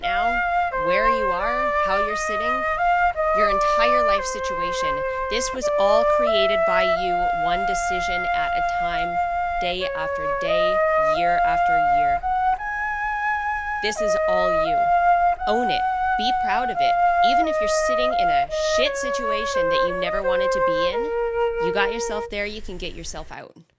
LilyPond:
\new Staff \with { instrumentName = "flute" } { \time 4/4 \tempo 4 = 86 f''4 c''4 d''4 dis''4 | f''8 dis''8 d''4 c''2 | d''4 e''4 f''2~ | f''2 cis''4 dis''4 |
f''4. fis''8 gis''2 | dis''4 f''4 fis''2 | f''4 dis''4 f''8 dis''8 cis''4 | c''8 cis''16 dis''16 c''4 ais'2 | }